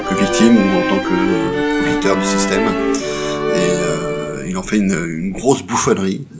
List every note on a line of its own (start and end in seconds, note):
0.00 0.55 B3
0.00 0.27 G4
0.00 0.53 D5
0.00 1.49 G5
0.27 0.51 F4
0.53 1.04 C4
0.53 1.01 D#4
0.53 1.02 C5
1.01 1.53 C#4
1.01 1.51 E4
1.01 1.27 A#4
1.27 2.01 A4
1.51 2.51 D4
1.51 2.02 D4
1.51 2.02 F#5
2.02 2.51 G3
2.02 2.51 B4
2.02 3.00 E5
2.51 2.99 A3
2.51 3.02 C#4
2.51 2.75 A4
2.76 3.00 G4
2.99 4.48 D3
2.99 4.51 A3
2.99 4.49 F#4
2.99 4.48 D5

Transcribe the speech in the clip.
que victime ou en tant que profiteur du système. Et il en fait une, une grosse bouffonnerie.